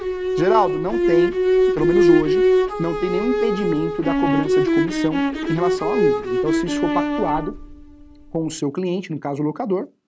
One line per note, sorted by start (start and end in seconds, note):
0.00 0.89 F#4
0.90 1.32 F4
1.32 1.76 F#4
1.79 2.24 F4
2.24 2.68 F#4
2.69 4.02 G#4
4.03 4.44 C#4
4.44 4.65 F#4
4.65 4.88 E4
4.89 5.11 D#4
5.11 5.33 C#4
5.34 5.45 D#4
5.45 5.56 E4
5.56 5.79 F#4
5.79 6.23 G#4
6.24 6.46 F#4
6.46 6.66 E4
6.66 7.55 D4